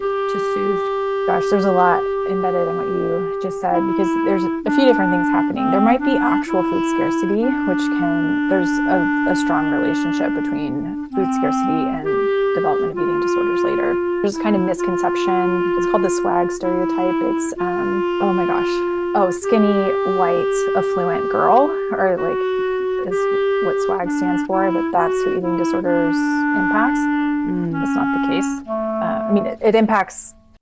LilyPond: \new Staff \with { instrumentName = "clarinet" } { \time 4/4 \tempo 4 = 65 g'1 | e'4 d'4 c'8 d'8 e'4 | d'1 | c'4 g'4 f'4. e'8 |
f'2 e'4 f'4~ | f'4 g'2. | fis'4 g'4 d'8 e'8 fis'8 e'8 | d'2 cis'4 a4 | }